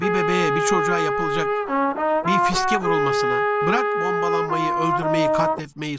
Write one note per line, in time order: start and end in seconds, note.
0.01 1.67 G#4
1.67 1.95 C#4
1.96 2.24 D#4
2.24 2.52 F4
2.53 2.81 F#4
2.82 4.49 G#4
4.49 5.01 F4
5.01 5.57 D#4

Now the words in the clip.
bir bebeğe, bir çocuğa yapılacak bir fiske vurulmasına. Bırak bombalanmayı, öldürmeyi, katletmeyi,